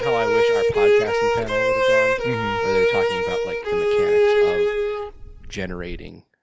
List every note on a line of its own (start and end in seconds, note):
0.00 0.72 A#4
0.74 1.06 G#4
1.06 1.42 A#4
1.48 2.18 C5
2.18 3.63 A#4
3.64 5.08 G#4